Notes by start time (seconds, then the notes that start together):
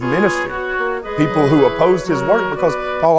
0.00 B3 F4 G#4 C#5
0.49 F#4
0.77 A#3
1.02 G#3 G#4 B4 D#5
1.28 F#3
1.53 E3 C#5
2.02 F#3 F#4 A#4
2.54 B3 B4 D5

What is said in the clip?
ministry people who opposed his work because Paul